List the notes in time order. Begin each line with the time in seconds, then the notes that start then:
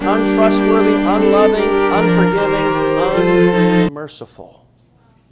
0.00 G3 A#3 D4 G4
1.14 C4 A4
1.55 D4 G4 A#4
1.93 F3 A#4
2.34 D#3 G4 C5
3.12 F3 F4 A4
3.52 D#4